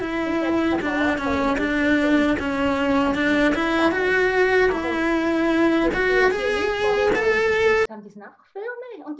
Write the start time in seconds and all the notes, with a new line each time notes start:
0.00 E4
0.81 D4
1.17 C#4
1.58 D4
2.39 C#4
3.14 D4
3.55 E4
3.91 F#4
4.72 E4
5.94 F#4
6.31 G#4
7.14 A4